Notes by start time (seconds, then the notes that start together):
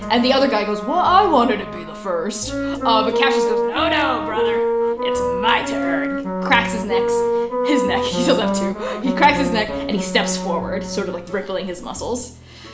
0.00 G#3
2.46 C#4
2.79 C4
3.10 A#3
3.73 D#4
4.35 A#3
4.96 B3
5.61 C#4
6.23 F#3
6.88 A#3
7.48 B3
8.10 F3
8.41 G3
8.72 G#3
9.03 F#3
9.33 F3
9.66 C#3
9.95 F#3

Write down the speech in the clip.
and the other guy goes, "Well, I wanted to be the first. Uh, but Cassius goes, "No, no, brother, it's my turn." Cracks his neck, his neck. He does have two. He cracks his neck and he steps forward, sort of like rippling his muscles.